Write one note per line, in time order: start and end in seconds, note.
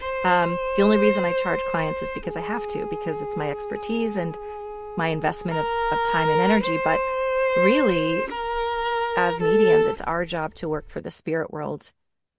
0.00 2.22 C5
2.22 5.49 G#4
5.49 6.61 A#4
6.61 8.28 C5
8.30 9.39 A#4
9.39 9.94 A4